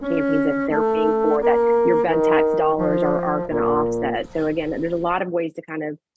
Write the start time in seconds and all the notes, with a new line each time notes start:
0.00 C#4
0.69 A3
1.41 A#3
2.06 D#3
2.78 F3
3.49 A#2